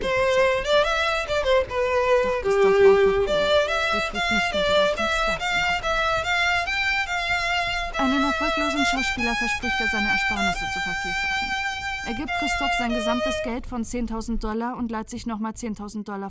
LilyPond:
\new Staff \with { instrumentName = "violin" } { \time 4/4 \tempo 4 = 142 c''4. d''8 e''4 d''8 c''8 | b'4.~ b'16 g'2 d''16~ | d''8. e''4 f''4 d''4 e''16~ | e''8. f''4 e''4 f''4 g''16~ |
g''8. f''2 e''4~ e''16~ | e''8. f''8 g''8 gis''4 g''4~ g''16~ | g''8 f''8 g''2.~ | g''4 f''4. dis''4. | }